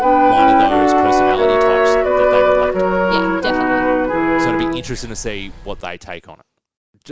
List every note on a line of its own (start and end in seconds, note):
0.00 0.34 B3
0.00 0.34 D4
0.00 0.68 B4
0.00 0.68 G5
0.34 0.68 C#4
0.34 0.68 E4
0.68 1.36 D4
0.68 3.06 F#4
0.68 1.03 A4
0.68 1.37 F#5
1.03 1.37 B4
1.37 2.04 A#3
1.37 2.04 C#5
1.37 2.04 E5
2.04 2.72 B3
2.04 2.72 B4
2.04 2.72 D5
2.73 3.41 F#3
2.73 3.42 A#4
2.73 3.41 C#5
3.08 3.42 E4
3.41 4.10 B2
3.41 4.11 D#4
3.41 4.08 F#4
3.41 4.78 B4
4.08 4.81 E3
4.08 4.79 E4
4.08 4.76 G#4